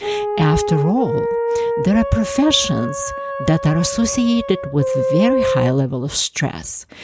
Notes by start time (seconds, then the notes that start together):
0.01 G#4
0.97 A#4
1.90 C#5
4.78 C5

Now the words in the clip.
after all there are professions that are associated with very high level of stress